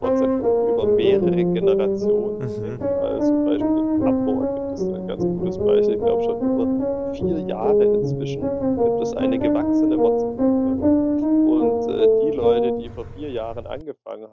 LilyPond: \new Staff \with { instrumentName = "tuba" } { \time 4/4 \tempo 4 = 150 c'4 ais4 gis8 g8 f4 | g4 gis2 cis'4 | d'4 dis'4 c'4 cis'4 | fis4 f8 fis8 gis4 ais4 |
c'4 cis'4 fis4 gis4 | cis4 cis'8 c'8 ais4 c'8 d'8 | dis'4 ais4 c'4 d'4 | dis'4 ais4 a4 ais4 | }